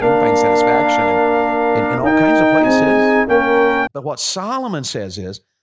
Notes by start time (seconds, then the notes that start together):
0.00 A#3 D4 A#4 F5
2.02 D#4 G5
2.63 C4 G#4 G#5
3.26 A#3 C#4 A#4 G5